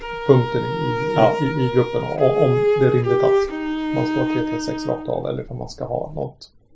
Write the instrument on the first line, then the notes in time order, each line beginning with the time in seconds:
violin
0.00 A#4
2.18 G#4
3.04 G4
3.49 D#4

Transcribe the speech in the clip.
punkten i, i, Ja. i, i gruppen. Och, om det är rimligt att man slår 3T6 rakt av eller om man ska ha något